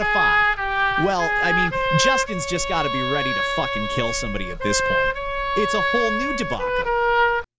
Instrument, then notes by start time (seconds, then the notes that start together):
oboe
0.00 G#4
0.57 G4
1.18 G#4
1.71 C5
2.26 C#5
4.59 C5
5.14 C#5
6.58 B4
6.84 A#4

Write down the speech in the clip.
of five. Well, I mean, Justin's just got to be ready to fucking kill somebody at this point. It's a whole new debacle.